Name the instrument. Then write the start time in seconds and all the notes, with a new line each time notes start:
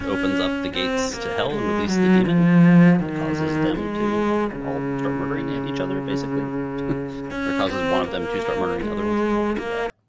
cello
0.00 C#4
0.74 C4
1.12 A#3
1.51 G#3
1.88 F#3
2.26 F3
2.99 D#3
3.75 G#3
4.52 C#3
7.30 C#4
7.70 C4
8.04 A#3
8.82 G#3
9.58 A#3